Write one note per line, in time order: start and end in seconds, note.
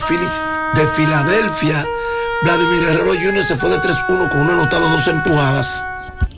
0.00 1.78 D#4
1.82 3.13 A#4
3.13 3.57 G#4
3.58 6.26 F#4